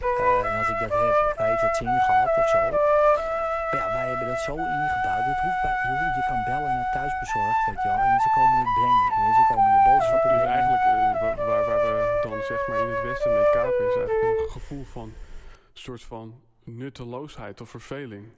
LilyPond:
\new Staff \with { instrumentName = "flute" } { \time 4/4 \tempo 4 = 132 b'4 e''4 d''4 e''4 | fis''4 e''4 d''4 e''4~ | e''2 fis''2~ | fis''1 |
a''4 fis''8 g''8 a''4 b''4 | a''4 g''4 e''4 fis''4~ | fis''8 e''8 d''2 cis''4~ | cis''4 d''4 b'4 a'4 | }